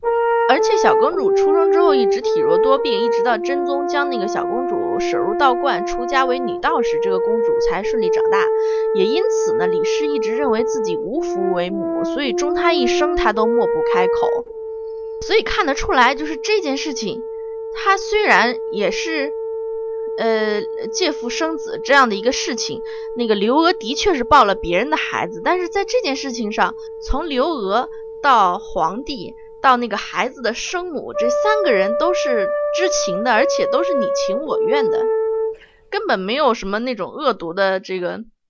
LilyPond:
\new Staff \with { instrumentName = "horn" } { \time 4/4 \tempo 4 = 54 ais'8 a'8 g'4 a'8 ais'8 f'4~ | f'2 ais'4 a'4~ | a'2 f'8 e'8 f'4 | ais'4 a'2.~ |
a'1~ | a'1~ | a'1 | d''2 cis''4 a'4 | }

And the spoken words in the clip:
而且小公主出生之后一直体弱多病，一直到真宗将那个小公主舍入道观，出家为女道士，这个公主才顺利长大。也因此呢，李氏一直认为自己无福为母，所以终她一生，她都莫不开口。所以看得出来，就是这件事情，她虽然也是呃借腹生子这样的一个事情，那个刘娥的确是抱了别人的孩子，但是在这件事情上，从刘娥到皇帝。到那个孩子的生母，这三个人都是知情的，而且都是你情我愿的，根本没有什么那种恶毒的这个